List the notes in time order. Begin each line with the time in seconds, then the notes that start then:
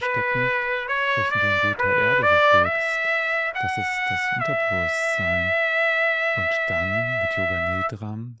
0.01 B4
0.87 C#5
1.30 D5
1.78 B4
2.22 D5
2.64 E5
3.54 F#5
4.40 E5